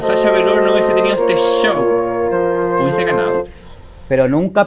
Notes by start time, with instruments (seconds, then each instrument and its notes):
0.00 bassoon A3, horn F#4 C5, flute D#5
1.16 bassoon A#3, horn F4, flute C#5
1.73 bassoon A#2, horn A#4
2.30 bassoon F3, flute C5
2.89 horn A4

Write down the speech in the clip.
Sasha Velour no hubiese tenido este show, ¿hubiese ganado? Pero nunca